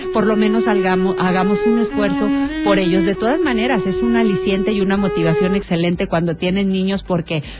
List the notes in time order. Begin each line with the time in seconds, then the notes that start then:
0.00 F#4
1.26 G#4
1.90 C#4
2.49 D#4
2.82 E4
3.13 F#4
4.97 G#4